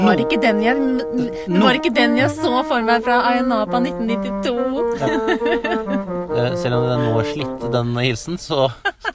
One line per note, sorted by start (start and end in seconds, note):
0.00 1.49 D#3
1.49 1.92 D#4
1.92 2.35 D4
2.35 2.78 D#4
2.78 2.99 A3
3.02 3.23 B3
3.23 3.65 C4
3.65 4.06 F3
4.06 4.50 G3
4.55 4.75 C4
4.75 4.96 A#3
4.99 5.38 A3
5.38 5.60 A#3
5.62 5.84 A3
5.84 6.05 G3
6.05 6.27 F3
6.27 6.47 D#3
6.47 6.69 F3
6.71 6.92 D#3
6.92 7.35 D3
7.37 7.59 C3
7.59 7.80 A#2